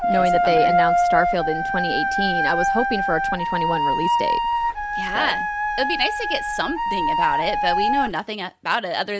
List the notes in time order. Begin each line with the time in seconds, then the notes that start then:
0.00 F5
1.37 G5
3.37 A#5
4.74 G#5
6.75 A#5
7.40 G#5